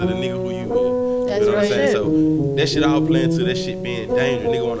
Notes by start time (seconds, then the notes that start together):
0.00 F#3
0.69 B3
1.34 G#3
2.03 D#3
2.37 C#3
2.74 D#3
3.05 E3
3.39 F#3
4.08 B3
4.43 A#3